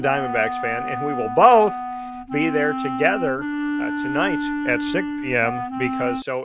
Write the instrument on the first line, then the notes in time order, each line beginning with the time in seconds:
clarinet
0.00 B3
2.27 C4
3.38 D4
5.41 B3
5.69 C4